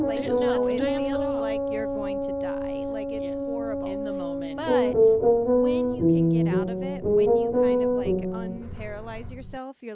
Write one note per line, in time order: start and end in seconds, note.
0.00 0.26 C#4
0.27 0.78 B3
0.78 4.66 C#4
4.67 4.93 B3
4.93 5.19 A3
5.22 5.45 A#3
5.45 5.97 B3
6.00 6.50 E3
6.50 7.02 F#3
7.03 7.26 G#3
7.26 7.52 A#3
7.53 8.04 B3
8.05 8.57 F#3